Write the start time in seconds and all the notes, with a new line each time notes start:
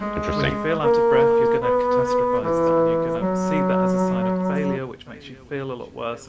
0.00 G#3
0.82 A#3
1.60 B3
2.42 E3
3.20 F#3